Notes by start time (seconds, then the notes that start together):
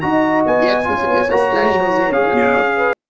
0.00 D#4 F#4 D#5 A#5
0.45 B3 G#5
0.84 C#4 F4 C#5
1.06 B3
1.30 A#3 F#4 A#5
1.50 G#3
1.71 F#3
2.10 C#4 G#4 F5
2.76 B4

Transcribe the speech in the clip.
Jetzt müsstet ihr es als Slideshow jetzt. sehen, oder? Ja.